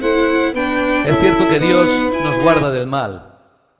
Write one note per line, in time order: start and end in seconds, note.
0.00 0.53 A3
0.00 0.54 E4
0.00 0.52 C5
0.00 0.53 F#5
0.52 1.06 B3
0.52 1.08 D4
0.52 1.05 B4
0.52 1.07 G5
1.07 1.59 C#4
1.07 1.58 E4
1.07 1.58 A4
1.07 1.58 E5
1.58 2.11 B3
1.58 2.11 D#4
1.58 2.63 B4
1.58 2.10 F#5
2.11 2.63 E4
2.11 2.38 E4
2.11 2.64 G#5
2.40 2.64 D#4